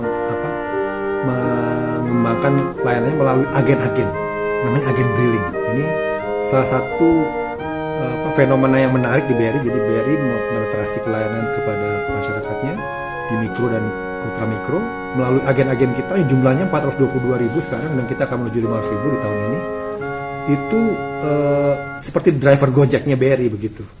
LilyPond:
<<
  \new Staff \with { instrumentName = "trumpet" } { \time 4/4 \tempo 4 = 87 ais'2. gis'4 | ais'2 c''4 d''4 | dis''4 f''2 g''4~ | g''4 gis''4 dis''2 |
fis''8 f''4. fis''8 gis''4 fis''8~ | fis''1~ | fis''2. dis''4~ | dis''4 f''2. | }
  \new Staff \with { instrumentName = "horn" } { \time 4/4 f'4 g'2 f'4 | dis'8 f'8 g'4 gis'2 | ais'4 c''4 ais'2~ | ais'4 gis'8 ais'8 c''2~ |
c''8 gis'2 cis''8 b'8 ais'8~ | ais'1~ | ais'2. gis'4~ | gis'1 | }
  \new Staff \with { instrumentName = "trombone" } { \time 4/4 d'2 dis'4 c'4 | ais4 dis'2 f'4 | dis'2 d'4 dis'4~ | dis'2 gis'2~ |
gis'4. cis'8 dis'8 f'4 cis'8~ | cis'1~ | cis'2. c'4~ | c'4 cis'2. | }
  \new Staff \with { instrumentName = "tuba" } { \time 4/4 ais4 g4 dis4 f4 | g4 dis4 gis4 g8 f8 | g4 gis4 ais4 dis4 | dis'8 cis'8 c'8 ais8 gis2~ |
gis8 cis4 cis'4 cis4 fis8~ | fis1~ | fis2. gis4~ | gis4 cis2. | }
>>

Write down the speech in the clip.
apa, mengembangkan layanannya melalui agen-agen. Namanya agen brilling ini salah satu apa fenomena yang menarik di BRI jadi BRI menetrasi pelayanan kepada masyarakatnya di mikro dan ultra mikro melalui agen-agen kita yang jumlahnya 422 ribu sekarang dan kita akan menuju 500 ribu di tahun ini. Itu uh, seperti driver Gojeknya BRI begitu